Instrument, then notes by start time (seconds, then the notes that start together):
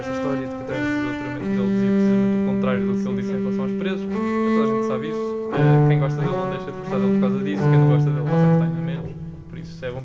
double bass
0.00 C4
0.71 D4
1.40 G3
4.14 A3
5.56 D3
6.23 F#3
6.90 G3
7.60 D3
8.27 E3